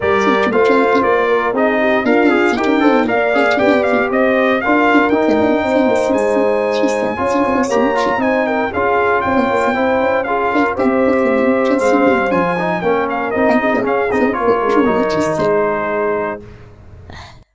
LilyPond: <<
  \new Staff \with { instrumentName = "trumpet" } { \time 4/4 \tempo 4 = 117 d''4 f''4 d''4 dis''4 | f''4 g''4 f''4 g''8 f''8 | dis''4 f''4 g''2 | gis''2. ais''4 |
gis''8 g''8 f''4 g''2 | f''4 e''2 f''4 | gis''4 g''8 f''8 dis''4 f''8 dis''8 | cis''2 c''2 | }
  \new Staff \with { instrumentName = "horn" } { \time 4/4 ais'4 c''4. ais'8 gis'8 g'8 | f'4 ais'8 c''8 d''2 | c''4 ais'2 c''4~ | c''2 cis''2 |
c''8 ais'8 gis'4 cis''4 c''4 | gis'8 ais'8 c''2.~ | c''4 ais'4. gis'4. | ais'2 gis'2 | }
  \new Staff \with { instrumentName = "trombone" } { \time 4/4 g'4 f'2 dis'4 | ais'8 gis'8 g'8 a'8 ais'8 gis'8 g'4~ | g'4 f'4 dis'2~ | dis'2 f'4 g'8 f'8 |
dis'4 f'2 e'4 | f'4 g'2 c'4 | f'8 dis'8 cis'4 dis'4 cis'8 dis'8 | f'4 dis'2. | }
  \new Staff \with { instrumentName = "tuba" } { \time 4/4 g4 a4 ais4 c'4 | d'4 dis'4 ais4 b4 | c'4 d'4 dis'8 d'8 c'8 ais8 | gis2 cis'8 c'8 ais4 |
c'4 cis'4 c'8 ais8 c'8 cis'8~ | cis'4 c'2 gis8 g8 | f4 ais4 c'4 cis'8 c'8 | ais8 gis8 fis8 dis8 gis2 | }
>>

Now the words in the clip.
最重专一，一旦集中内力压制药力，便不可能再有心思去想今后行止。否则，非但不可能专心运功，还有走火入魔之险。唉，